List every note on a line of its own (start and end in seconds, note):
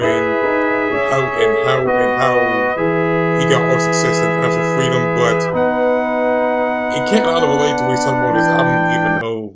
0.00 0.44 E4
0.00 1.85 G#4
0.00 0.90 B4
0.00 1.87 E5
0.44 0.90 D#4
0.90 1.36 C#4
0.90 1.83 C#5
1.36 1.82 A3
1.84 2.76 B3
1.84 2.77 F#4
1.84 9.21 B4
1.84 2.76 D#5
2.76 5.53 E3
2.76 5.52 G#4
2.76 5.53 E5
5.52 8.28 B3
5.52 7.37 D#4
5.52 8.32 F#5
7.38 9.21 D4
8.28 9.20 E3
8.28 9.21 G5